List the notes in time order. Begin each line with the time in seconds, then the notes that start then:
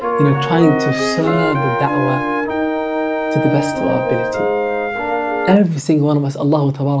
0.00 A#3 F4 A#4 C#5
0.33 F#4
0.60 C4 D#5
0.96 G#4
1.24 C#4 F4 F5
1.54 A#4 G5
1.86 D4 B4 G#5
2.16 A#4
2.45 D#4 G5
3.41 D4
3.74 C4 C5
4.02 A#3
4.33 G#3 F5
4.93 A#3 D4 A#4
5.27 G#4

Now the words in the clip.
you know, trying to serve the da'wah to the best of our ability. Every single one of us, Allah wa